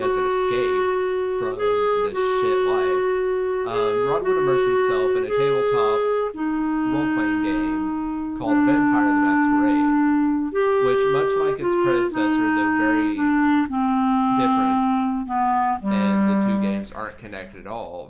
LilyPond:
\new Staff \with { instrumentName = "clarinet" } { \time 4/4 \tempo 4 = 114 fis'2. gis'4 | fis'2. gis'4 | fis'2 gis'2 | dis'1 |
d'1 | g'2 f'4 dis'4~ | dis'4 d'4 c'2~ | c'4 b4 g2 | }